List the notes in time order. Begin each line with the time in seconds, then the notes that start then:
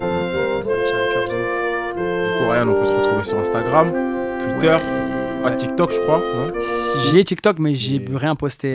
0.00 F3 C4 A4 F5
0.32 G3 A#4
0.63 A3 F4 C5
1.29 A#3 D5
1.62 A#4
1.95 F3 A4 C5
2.31 E4
2.59 G3 D4 G4 A#4
3.24 A3 C4 F4 A4
3.61 A#3
3.90 C4 G4
4.57 E4
5.87 A3 F4 D#5
6.52 A#3 D5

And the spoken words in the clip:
Mm, mm, mm. Ça me tient à cœur de ouf. Du coup, Ryan, on peut te retrouver sur Instagram, Twitter, Ouais, pas ouais. TikTok, je crois, non? J'ai TikTok, mais j'ai Mais- rien posté.